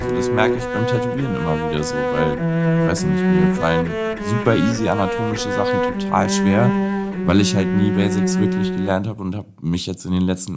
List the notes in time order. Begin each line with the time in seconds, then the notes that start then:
0.00 B2
0.59 B3
1.20 A#3
1.78 B3
2.37 E3
2.98 F#3
3.55 B3
3.87 A3
4.18 G#3
4.46 C#4
4.75 A#3
5.37 B3
5.92 G3
7.14 F#3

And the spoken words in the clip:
So, das merke ich beim Tätowieren immer wieder so, weil, weiß nicht, mir fallen super easy anatomische Sachen total schwer, weil ich halt nie Basics wirklich gelernt habe und habe mich jetzt in den letzten